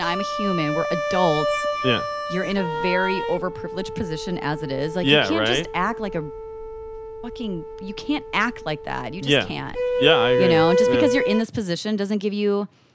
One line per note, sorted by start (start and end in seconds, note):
0.01 2.54 D5
2.55 3.37 A#4
3.37 9.71 A4
9.75 11.42 B4